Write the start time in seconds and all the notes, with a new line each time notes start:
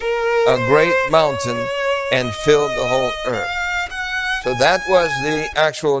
0.00 A#4
0.55 C5
1.11 C#5
2.20 D#5
3.33 F5
3.90 F#5
4.43 G#5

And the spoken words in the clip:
A great mountain and filled the whole earth. So that was the actual